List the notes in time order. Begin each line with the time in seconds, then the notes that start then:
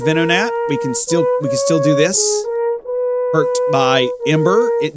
0.00 A#4
1.07 B4
1.42 C#5
2.13 G#4
2.44 A#4
2.84 B4
4.19 A#4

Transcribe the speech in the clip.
Venonat. We can still we can still do this hurt by Ember. It